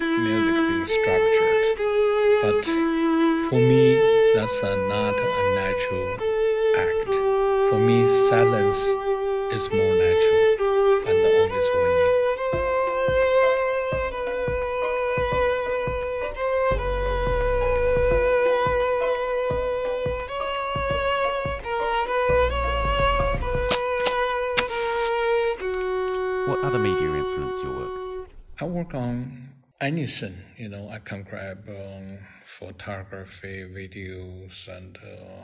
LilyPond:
\new Staff \with { instrumentName = "violin" } { \time 4/4 \tempo 4 = 68 e'4 a'4 gis'4 e'4 | a'4 b'2 a'4 | g'2. a'4 | g'8 a'8 b'4 c''2 |
b'2~ b'8 c''8 b'4~ | b'2. cis''4~ | cis''8 ais'8 b'8 cis''4 b'4. | ais'4 fis'2. | }